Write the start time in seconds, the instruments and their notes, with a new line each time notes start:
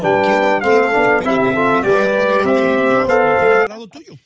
0.00 tuba G3, trombone D4, horn B4, trumpet G5
0.60 tuba A3, trombone C4, horn A4, trumpet F5
0.91 tuba B3, trombone D4
1.23 tuba C4, trombone E4, horn G4, trumpet E5
1.53 trombone F4, horn A4
1.83 tuba G3, trombone G4, horn B4, trumpet D5
2.43 tuba C4, horn C5, trumpet E5
3.05 tuba B3, trombone A4, trumpet F5
3.37 tuba A3